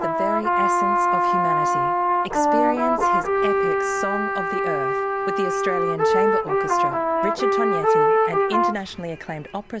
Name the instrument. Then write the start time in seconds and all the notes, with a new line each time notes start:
trombone
0.00 E4
0.44 F4
2.33 D4
2.76 E4
3.00 F4
3.24 G4
5.98 A4
6.48 G4
6.69 F4
6.92 E4
7.38 G4
7.83 A4
8.32 G4
8.52 F4